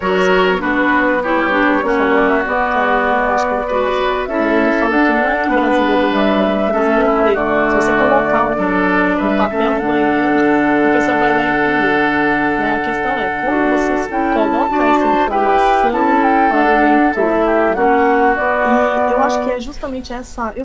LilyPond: <<
  \new Staff \with { instrumentName = "flute" } { \time 4/4 \tempo 4 = 98 cis''4 b'4 cis''4. d''16 e''16 | d''2. e''4 | fis''2 e''2 | d''2. e''4 |
fis''1~ | fis''2. g''8 a''8~ | a''4 g''4 a''8 g''8 fis''4 | e''4 fis''4 d''2 | }
  \new Staff \with { instrumentName = "oboe" } { \time 4/4 ais'4 fis'4 g'4 fis'4~ | fis'2 b'4 a'4~ | a'4 b'2 a'8 e'8 | fis'2 a'4 b'8 a'8~ |
a'1~ | a'1 | d''8 c''8 b'4 a'2~ | a'8 g'8 fis'2. | }
  \new Staff \with { instrumentName = "clarinet" } { \time 4/4 fis'4 d'4 e'8 d'8 cis'4 | b2 fis'4 e'4 | d'2. cis'4 | a2 d'4. cis'8 |
d'1~ | d'2 fis'4 e'4 | fis'4 g'4 e'4 d'4 | e'4 cis'4 b2 | }
  \new Staff \with { instrumentName = "bassoon" } { \time 4/4 fis4 b2 ais4 | b2. cis'4 | d'4 b4 g4 a4 | d2 fis4 g8 a8 |
d1~ | d2 d'4 cis'4 | d'4 e'4 cis'4 d'4 | a4 ais4 b2 | }
>>